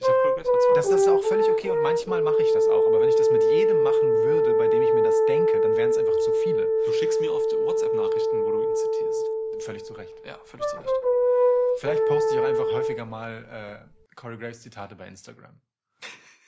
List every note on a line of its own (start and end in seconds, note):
0.01 0.42 C5
0.45 0.84 B4
0.84 1.22 G4
1.22 1.63 A4
1.65 2.06 A#4
2.07 10.59 A4
10.59 10.79 D5
10.84 11.02 C5
11.02 11.83 B4
11.83 13.05 A4